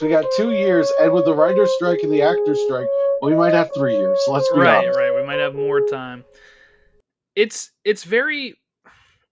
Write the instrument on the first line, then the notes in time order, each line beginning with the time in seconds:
horn
0.00 A#4
0.22 C5
0.44 C#5
1.36 C5
1.83 G#4
2.75 C#5
3.22 D#5
3.69 C#5
4.36 C5
4.59 C#5
5.30 C5
5.54 G#4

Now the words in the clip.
We got two years, and with the writer's strike and the actor's strike, we might have three years. Let's be right, honest. right. We might have more time. It's it's very